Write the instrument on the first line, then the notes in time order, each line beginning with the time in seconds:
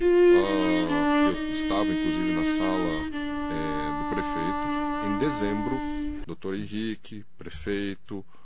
viola
0.00 F4
0.43 D#4
0.88 D4
1.33 D#4
3.11 D4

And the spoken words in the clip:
uh, eu estava inclusive na sala é, do prefeito. Em dezembro, doutor Henrique, prefeito,